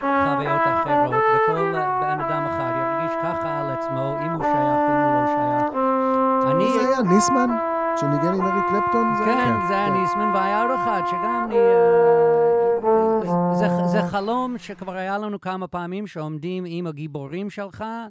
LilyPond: \new Staff \with { instrumentName = "trombone" } { \time 4/4 \tempo 4 = 136 cis'4 e'4 d'8 a'4 g'8 | fis'4 e'2.~ | e'2 d'2~ | d'4 c'2. |
f'4 e'2 f'4~ | f'1~ | f'2 ais2~ | ais4 a4 f2 | }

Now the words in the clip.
חוויות אחרות, וכל בן אדם אחד ירגיש ככה על עצמו, אם הוא שייך, אם הוא לא שייך. אני... מי זה היה? ניסמן? שניגן עם אריק קלפטון? זה היה? כן, כן. זה היה כן. ניסמן, והיה עוד אחד שגם אני... אה, זה, זה חלום שכבר היה לנו כמה פעמים שעומדים עם הגיבורים שלך,